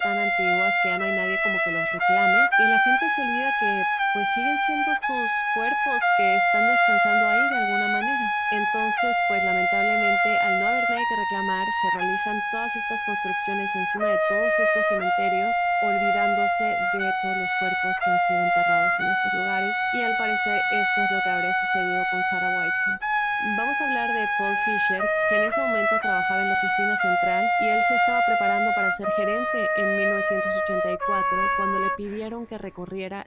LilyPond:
\new Staff \with { instrumentName = "trumpet" } { \time 4/4 \tempo 4 = 60 f''4 e''4 f''8 g''8 gis''4 | g''4 gis''4 f''4. fis''8 | gis''4 f''2 ais''4 | gis''2 dis''4 f''4~ |
f''4 fis''4 f''4 fis''4~ | fis''2. gis''4~ | gis''4 dis''8 e''8 fis''4 f''4~ | f''4 dis''2 cis''4 | }